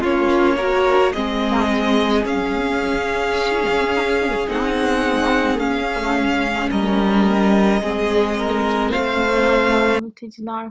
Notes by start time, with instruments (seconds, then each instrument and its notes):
0.00 cello A#3, viola C#4, violin F4 C#5
0.56 viola F#4, violin A#4
1.12 cello G#3, viola C4, violin G#4 D#5
2.22 viola C#4, cello C#4, violin F5
4.47 cello C4, viola D#4, violin F#5
5.58 cello C#4, viola C#4, violin F5
6.70 cello G3, violin A#4 D#5
7.81 cello G#3, viola C4, violin G#4
8.37 violin A#4
8.90 cello A3, violin C5 F5